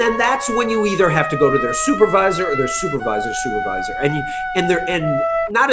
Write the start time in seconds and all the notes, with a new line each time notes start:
0.03 C#5
0.99 D#5
1.97 E5
2.98 F#5
4.99 E5